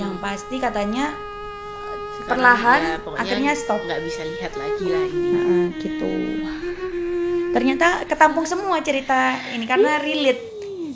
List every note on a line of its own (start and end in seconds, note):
0.00 3.30 G#4
3.30 4.50 A#4
4.51 4.80 G#4
4.80 5.10 F#4
5.11 5.70 F4
5.70 6.60 D#4
6.60 6.75 F4
6.77 6.90 F#4
6.90 8.10 F4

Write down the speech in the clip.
yang pasti katanya sekarang perlahan ya, akhirnya stop nggak bisa lihat lagi lah intinya. Heeh, gitu ternyata ketampung semua cerita ini karena relate